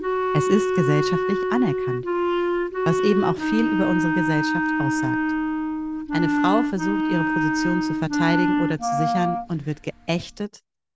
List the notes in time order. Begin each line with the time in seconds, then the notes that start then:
0.00 F#4
2.03 F4
2.71 F#4
3.36 D#4
6.06 D4
6.75 D#4
8.07 D4
8.78 A#3